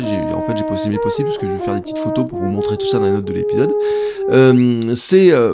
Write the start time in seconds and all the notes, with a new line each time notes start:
0.01 D#4
0.93 A#4
1.14 G#4
1.38 G4
1.59 F4
1.84 D#4
2.30 F4
2.53 G#4
2.76 G4
3.22 G#4
4.14 G4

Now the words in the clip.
J'ai, en fait, j'ai posté mes post-it parce que je vais faire des petites photos pour vous montrer tout ça dans les notes de l'épisode. Euh, c'est